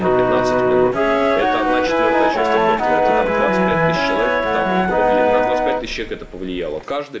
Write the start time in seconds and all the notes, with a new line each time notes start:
0.00 B2 D#4 F#4 B4
0.92 C#4 G#4 C#5 E5
1.39 D#4 F#4 F#5
1.64 B4
1.87 E4 G#5
2.11 D#4
2.32 A3 E4 C#5 F#5
2.56 A5
2.77 B3 D#4 B4 F#5
3.03 A3
3.26 G#3 E4 G#5
3.48 F#3
3.71 E3
3.95 C#4 C#5
4.19 B3
4.42 A3 F#5
4.65 F#3
4.88 B3 D#4 B4